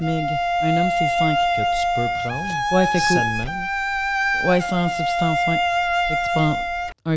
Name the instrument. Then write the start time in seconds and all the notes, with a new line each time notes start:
violin
0.00 F5
2.29 G#5
3.46 G5
4.59 F5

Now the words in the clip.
mig. Un homme, c'est 5. Que tu peux prendre Ouais, fait sainement. Ouais, sans substance, ouais. Fait que tu prends un